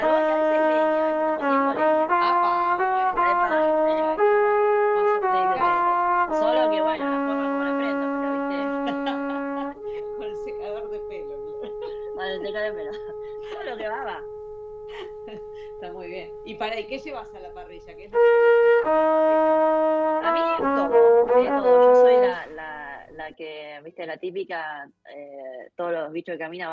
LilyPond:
\new Staff \with { instrumentName = "trombone" } { \time 4/4 \tempo 4 = 86 dis'2 cis'8 dis'8 f'4 | fis'8 f'8 dis'4 gis'4. fis'8 | f'4 dis'4 cis'2~ | cis'2 gis'2~ |
gis'1~ | gis'1~ | gis'2 ais'4 dis'4~ | dis'4 e'8 cis'8 ais8 b16 cis'16 b4 | }